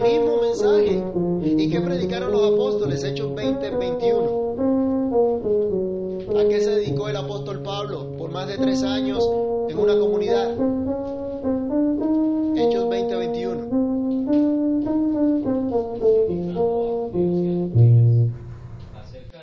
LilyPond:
\new Staff \with { instrumentName = "tuba" } { \time 4/4 \tempo 4 = 105 ais4 gis8 fis8 f8 dis8 f8 fis8 | gis4 cis4 cis'8 b8 ais4 | c'4 ais8 gis8 fis4 gis4 | cis2. c'4 |
ais4 gis4 ais8 c'8 cis'4 | c'8 d'8 dis'4 ais2 | c'4 d'4 dis'8 d'8 c'8 ais8 | a8 f8 ais4 f4 ais,4 | }